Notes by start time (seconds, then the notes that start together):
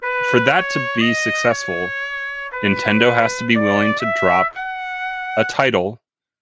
0.02 B4
0.50 C#5
0.99 D#5
1.49 C#5
2.52 B4
3.54 D5
3.99 E5
4.55 F#5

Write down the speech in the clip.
for that to be successful, Nintendo has to be willing to drop a title